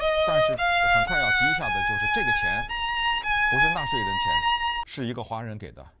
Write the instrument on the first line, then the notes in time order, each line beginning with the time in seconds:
violin
0.00 D#5
0.57 F5
1.07 F#5
1.61 G#5
2.68 A#5
3.23 G#5
3.76 A#5